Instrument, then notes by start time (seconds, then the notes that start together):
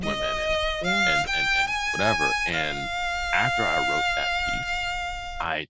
violin
0.02 D#5
0.84 F5
1.26 G5
1.67 G#5
2.52 F5